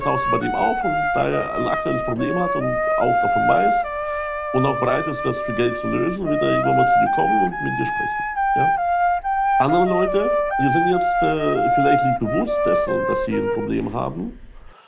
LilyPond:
\new Staff \with { instrumentName = "flute" } { \time 4/4 \tempo 4 = 140 cis''4 fis''4 f''4 dis''4~ | dis''4 cis''4 dis''4 f''4~ | f''4 d''2.~ | d''2~ d''8 dis''4 f''8~ |
f''8 g''4 gis''2 g''8~ | g''8 f''4 g''4 f''8 dis''8 d''8~ | d''8 g''4 f''4 dis''8 f''4~ | f''8 dis''8 d''4 c''4 ais'4 | }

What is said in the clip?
tauchst du bei dem auf und da er ein aktuelles Problem hat und auch davon weiß, und auch bereit ist, das für Geld zu lösen, wird er irgendwann mal zu dir kommen und mit dir sprechen. Ja? Andere Leute, die sind jetzt äh, vielleicht nicht bewusst dessen, dass sie ein Problem haben,